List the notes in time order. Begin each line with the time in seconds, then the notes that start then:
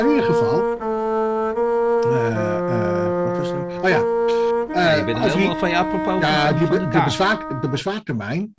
0.00 A#3
0.80 A3
1.54 A#3
2.33 F3
3.88 A#3
4.67 D#4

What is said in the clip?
in ieder geval. Uh, uh, wat was dat? Oh ja. Uh, ja je bent helemaal van je apropos ja, van, die, van de, de, bezwaar, de bezwaartermijn.